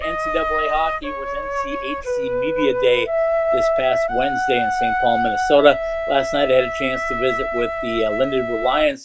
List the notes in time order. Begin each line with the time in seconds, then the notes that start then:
0.00 D#5
1.02 C#5
2.04 B4
3.06 E5
4.08 F#5
5.57 E5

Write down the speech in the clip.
NCAA hockey. It was NCHC Media Day this past Wednesday in St. Paul, Minnesota. Last night I had a chance to visit with the uh, Lindenwood Lions.